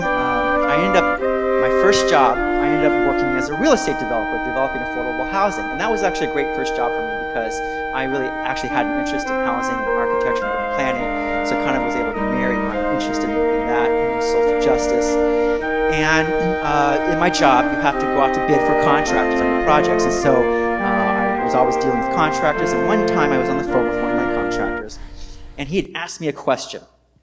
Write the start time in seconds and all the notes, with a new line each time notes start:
0.00 B3 D4 D5 G5
0.61 F5
1.18 C4 G4 C5 D#5
2.32 D4 F4 A#4 F5
3.46 D#4 G5
5.78 D#3
8.09 D#4
8.67 D4
9.24 C4 C5
9.84 A#3
10.41 G#3 F5
10.98 D4 A#4
12.13 G3 D#4 D#5
12.72 G#3 C5 F5
13.01 A#4
13.31 A#3
14.45 D4
15.58 D#3 D#4 G5
16.75 D#4
17.34 D4
17.91 C4 G4 D#5
18.50 A#3 D4
19.04 A3 C4 F4
19.63 F3 A3
20.21 A#3 D5
20.78 G3 G4
21.38 D#3 C5
21.95 C3
22.52 F3 A3 F4
23.66 A#2 D4 A#4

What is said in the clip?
Um, I ended up my first job, I ended up working as a real estate developer, developing affordable housing. And that was actually a great first job for me because I really actually had an interest in housing and architecture and urban planning. So I kind of was able to marry my interest in, in that with social justice. And uh, in my job, you have to go out to bid for contractors on your projects. And so uh, I was always dealing with contractors. And one time I was on the phone with one of my contractors, and he had asked me a question.